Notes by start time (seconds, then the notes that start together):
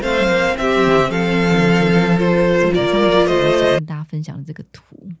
0.00 A3 C4 C5 F5
0.27 A#3
0.57 C4 G4 E5
1.09 F3 A4 F5
2.18 F4 C5
2.74 A#3 A#4 D5
3.26 A3 C5 D#5